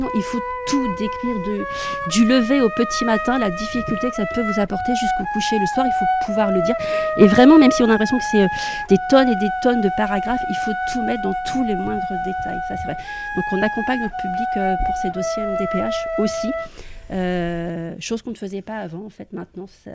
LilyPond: \new Staff \with { instrumentName = "flute" } { \time 4/4 \tempo 4 = 115 b'2. cis''4 | dis''1 | e''4 fis''4 gis''4 fis''4 | e''4 dis''2 gis''4~ |
gis''4 fis''2.~ | fis''1~ | fis''4 gis''2 fis''4~ | fis''4 e''2. | }